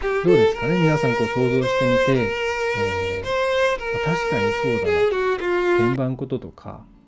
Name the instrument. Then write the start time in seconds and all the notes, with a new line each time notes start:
violin
0.01 G4
0.27 A4
0.54 A#4
1.61 C5
2.14 A#4
3.24 C5
3.78 A#4
4.85 G#4
5.11 F#4
5.40 F4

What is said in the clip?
どうですかね？皆さんこう想像してみて、えーまあ、確かにそうだなと。現場のこととか